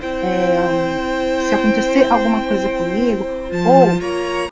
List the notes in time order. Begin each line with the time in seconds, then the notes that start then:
0.00 C4 E4 C5 G5
3.49 F3 F4 A5
4.00 A#3 C#5 A#5